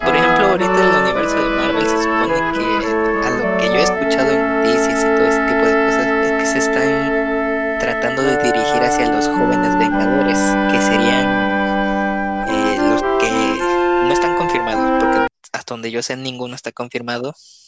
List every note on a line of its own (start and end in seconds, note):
0.00 0.56 E3
0.00 0.57 B3
0.00 0.56 G#4
0.00 0.56 E5
0.56 1.12 F#3
0.56 1.13 F#4
0.56 1.14 A4
0.56 1.71 D5
1.12 1.69 G#3
1.12 3.39 E4
1.12 1.98 B4
1.71 2.26 A3
1.71 2.27 C#5
1.98 2.27 A4
2.26 2.54 E3
2.26 2.53 G#4
2.26 2.80 B4
2.53 2.82 G#3
2.53 2.81 B4
2.80 3.13 A3
2.80 9.90 A4
2.80 3.37 C#5
3.13 3.41 G#3
3.39 3.97 F#3
3.39 3.67 A3
3.39 3.94 D5
3.70 3.96 B3
3.94 8.21 A3
3.94 8.19 C#4
3.94 8.19 E5
8.19 9.34 D3
8.19 12.44 D4
8.19 9.32 F#5
9.32 9.91 F#3
9.32 9.88 A5
9.90 12.47 G3
9.90 12.47 B4
9.90 13.57 G5
12.44 12.75 C4
12.44 12.73 E4
12.44 15.01 C5
12.74 13.02 D4
12.74 13.00 F4
13.00 13.28 E4
13.00 13.28 G4
13.28 13.56 C4
13.28 13.56 E4
13.56 14.70 F4
13.56 14.72 F4
13.56 14.71 A5
14.70 15.28 C4
14.70 15.26 E4
14.70 15.27 G5
15.01 15.28 A#4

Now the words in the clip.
Por ejemplo, ahorita en el universo de Marvel se supone que a lo que yo he escuchado en noticias y todo ese tipo de cosas es que se están tratando de dirigir hacia los jóvenes Vengadores, que serían eh, los que no están confirmados, porque hasta donde yo sé ninguno está confirmado